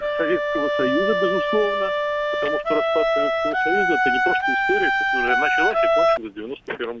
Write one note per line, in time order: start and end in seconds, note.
0.00 2.64 D5
2.64 3.52 E5
3.53 4.41 F#5
4.41 5.28 G5
5.28 5.72 F#5
5.73 6.17 E5